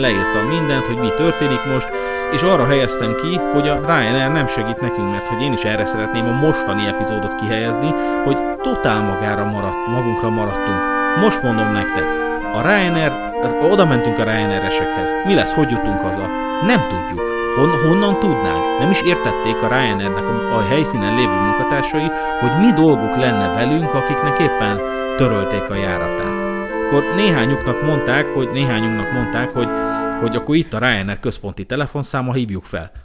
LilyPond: <<
  \new Staff \with { instrumentName = "flute" } { \time 4/4 \tempo 4 = 63 c''4 f''2 e''8 f''8 | g''4 a''4 g''2 | f''4 g''4 a''4 g''4~ | g''8. fis''16 f''2 g''4~ |
g''4 a''4 ais''4 g''4 | a''4 ais''4 a''4 g''4 | f''4 g''4 e''4 d''4 | c''4 b'2 a'4 | }
  \new Staff \with { instrumentName = "oboe" } { \time 4/4 a'8 b'8 c''4 d''4 c''4~ | c''1~ | c''2. d''4 | g'4 c''4 ais'2~ |
ais'4 c''4 d''4 c''4~ | c''4 ais'4 d''4 ais'4 | c''4 d''4 c''8 b'8 a'4~ | a'2 gis'4 e'4 | }
  \new Staff \with { instrumentName = "clarinet" } { \time 4/4 e'4 a'4 g'2~ | g'4 f'4 e'2 | f'4 g'4 f'4 d'4 | dis'2 d'4 dis'4~ |
dis'2 f'4 e'4 | fis'4 g'4 f'4 dis'8 d'8 | c'4 g'2 f'4 | e'4 f'4 e'8 d'8 cis'4 | }
  \new Staff \with { instrumentName = "bassoon" } { \time 4/4 a2 b4 c'8 d'8 | e'4 f'4 c'2 | d'4 e'4 f'4 b4 | c'8 ais8 gis4 ais4 dis4 |
dis'8 d'8 c'4 ais2 | a4 g4 d'4 dis'4 | a4 b4 c'4 f8 g8 | a4 d4 e4 a,4 | }
>>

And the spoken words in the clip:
leírtam mindent, hogy mi történik most, és arra helyeztem ki, hogy a Ryanair nem segít nekünk, mert hogy én is erre szeretném a mostani epizódot kihelyezni, hogy totál magára maradt, magunkra maradtunk. Most mondom nektek, a Ryanair, oda mentünk a Ryanair-esekhez. Mi lesz, hogy jutunk haza? Nem tudjuk. Hon, honnan tudnánk? Nem is értették a Ryanairnek a, a helyszínen lévő munkatársai, hogy mi dolguk lenne velünk, akiknek éppen törölték a járatát. Akkor néhányuknak mondták, hogy néhányunknak mondták, hogy, hogy akkor itt a Ryanair központi telefonszáma, hívjuk fel.